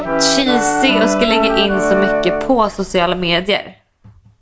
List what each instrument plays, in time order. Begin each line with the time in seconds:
0.00 bassoon E3, clarinet C#4, oboe G4, flute E5
0.42 bassoon D3, clarinet D4, oboe F#4, flute F#5
0.85 bassoon G3, oboe B4, flute E5
1.25 bassoon A3, clarinet C#4, oboe A4
1.48 oboe G4
1.67 bassoon D3, clarinet A3, oboe F#4, flute D5